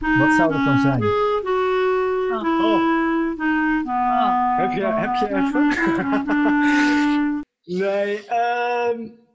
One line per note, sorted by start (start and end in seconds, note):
0.01 0.48 D#4
0.48 0.96 C#4
0.98 1.42 G#4
1.42 2.38 F#4
2.40 3.36 E4
3.36 3.84 D#4
3.84 4.80 B3
4.80 5.03 A3
5.03 5.27 B3
5.29 5.50 C#4
5.50 5.74 D4
5.76 5.99 E4
5.99 6.23 C#4
6.24 7.43 D4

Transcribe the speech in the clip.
Wat zou dat dan zijn? Oh, Oh, oh. heb je, heb je even? nee, ehm